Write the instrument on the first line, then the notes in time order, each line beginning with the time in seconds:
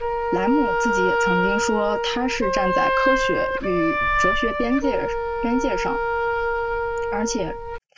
oboe
0.00 A#4
2.40 C5
3.62 D5
4.82 A#4